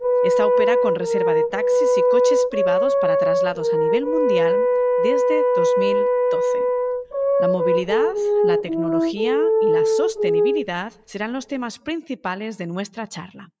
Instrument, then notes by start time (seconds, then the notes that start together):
horn
0.00 B4
0.99 A#4
1.50 B4
2.51 C#5
3.55 A#4
4.01 B4
7.10 C#5
7.57 B4
7.87 A4
8.11 G#4
8.64 E4
9.15 A4
10.15 G#4